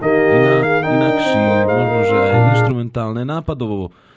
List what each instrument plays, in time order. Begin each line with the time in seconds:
0.00 tuba D#3, trombone A#3, horn G4, trumpet D#5
0.62 horn G#4, trumpet F5
0.81 trombone D#4, tuba D#4, horn A#4, trumpet G5
1.04 tuba D4
1.23 tuba C4, horn C5
1.46 tuba A#3
1.65 tuba G#3, trumpet F5
1.87 tuba A#3, horn A#4
2.07 trombone C4
2.31 tuba A#2, trombone D4
2.50 horn G#4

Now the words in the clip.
iná, inakší, možno, že aj instrumentálne, nápadovo